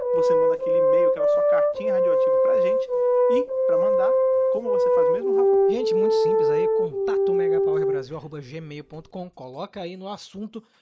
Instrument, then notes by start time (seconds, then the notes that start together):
horn
0.00 B4
0.58 C5
1.16 D5
1.75 C5
2.87 B4
3.47 C5
4.63 B4
5.19 G4
5.76 A4
6.91 G4